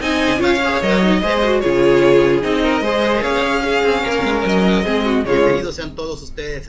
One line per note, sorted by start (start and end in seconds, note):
0.00 0.40 C4
0.00 0.37 D#4
0.00 0.39 D#5
0.00 0.42 G#5
0.37 0.81 C#4
0.37 0.57 F4
0.37 1.20 C#5
0.37 0.81 F5
0.64 0.82 G#4
0.81 1.22 F#3
0.81 1.02 A#4
0.81 1.60 D#5
1.02 1.22 D#4
1.21 1.63 G#3
1.21 1.42 G#4
1.21 1.61 C5
1.44 1.63 F#4
1.60 2.43 C#3
1.60 2.42 F4
1.60 2.63 G#4
1.60 2.40 C#5
2.42 2.81 C4
2.42 2.82 D#4
2.42 3.22 D#5
2.63 2.83 A#4
2.81 3.21 G#3
2.81 3.63 G#4
2.81 3.22 C5
3.22 3.82 C#4
3.22 3.62 C#5
3.22 4.43 F5
3.63 4.84 C#4
3.63 4.03 G#4
3.82 4.03 C4
4.03 4.23 A#3
4.03 4.84 A#4
4.23 4.43 G#3
4.45 4.85 F#3
4.45 5.25 D#5
4.84 5.24 G#3
4.84 5.24 C4
4.84 5.04 G#4
5.04 5.24 F#4
5.24 5.64 C#3
5.24 5.66 G#3
5.24 5.67 F4
5.24 5.65 C#5